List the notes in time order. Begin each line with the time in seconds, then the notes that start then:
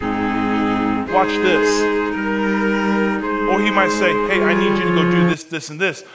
0.00 G#2 C4 D#4 G#4
1.06 G#3 D#4 G#4 C5
2.11 G3 A#4
3.20 G#3 G#4 C5
4.27 G3 F4 C#5
4.81 F3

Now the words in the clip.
Watch this. Or he might say, Hey, I need you to go do this, this, and this.